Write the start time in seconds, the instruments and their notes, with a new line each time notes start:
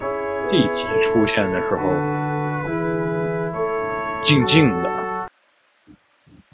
0.00 tuba C#4, trombone E4, horn G#4, trumpet C#5
0.43 tuba B3
0.87 tuba A3, horn A4
1.76 tuba D3, trombone F#4, trumpet B4
2.65 tuba E3, trombone E4, horn G#4
3.52 tuba A3, horn A4, trumpet C#5
4.39 tuba F#3, trombone F#4, trumpet A4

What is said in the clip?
这一集出现的时候，静静的，